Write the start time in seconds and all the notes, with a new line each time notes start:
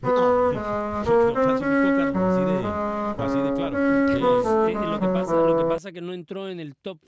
0.03 B3
0.54 G#3
1.05 A#3
1.34 C4
1.60 C#4
2.13 F#3
2.61 G#3
3.17 C#3
3.71 C#4
4.19 B3
4.43 A3
4.73 G#3
4.99 F#3
5.26 E3